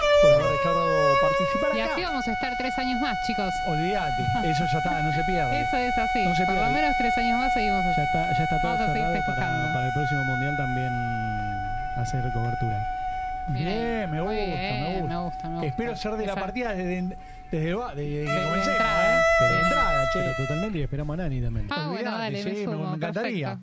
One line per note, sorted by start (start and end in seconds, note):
0.00 0.41 D5
0.41 2.03 C#5
2.05 18.26 F#5
18.26 20.69 E5